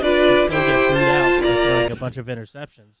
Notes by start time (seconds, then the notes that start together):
0.00 D4 F4 B4 D5
0.49 E4 G4 C5 G5
0.92 F4 A5
1.41 A#3 D5 A#5